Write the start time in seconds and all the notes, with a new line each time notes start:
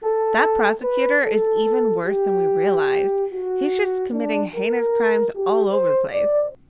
0.02 A4
0.81 B4
1.23 A4
2.03 G4
3.31 F#4
4.13 D4
4.53 A#4
5.34 G4
5.70 C5
6.11 D5